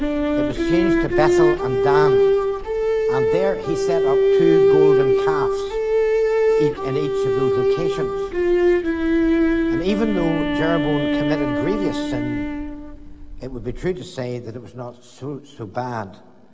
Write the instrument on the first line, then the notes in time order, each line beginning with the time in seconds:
viola
0.00 D4
0.57 E4
1.09 F4
1.57 G4
2.64 A4
3.63 G4
5.70 A4
6.76 G4
8.31 F4
8.83 E4
9.86 D4